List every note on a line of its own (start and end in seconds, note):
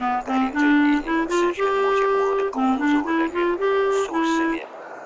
0.00 0.23 B3
0.26 0.51 C4
0.52 1.03 D4
1.04 1.27 E4
1.27 1.53 F4
1.56 2.53 G4
2.53 2.77 C4
2.77 3.03 D4
3.03 3.29 E4
3.32 3.57 F4
3.57 4.08 G4
4.10 4.59 E4